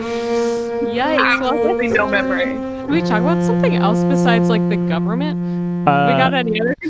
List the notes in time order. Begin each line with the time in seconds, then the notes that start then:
0.00 A#3
0.97 C4
1.44 A#3
1.93 C4
2.90 F3